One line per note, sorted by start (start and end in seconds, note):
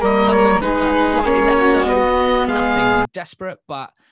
0.00 0.61 G3
0.00 0.61 A#3
0.00 0.61 A#4
0.00 0.31 D#5
0.31 0.60 C#5
0.60 1.22 G#3
0.60 1.22 D#4
0.60 1.54 G#4
0.60 1.21 B4
1.23 1.84 A#3
1.23 1.84 C#4
1.23 1.86 C#5
1.56 2.48 F#4
1.84 3.05 B3
1.84 2.46 B3
1.84 2.47 D#5
2.46 3.05 G#3
2.46 3.05 G#4
2.46 3.05 F5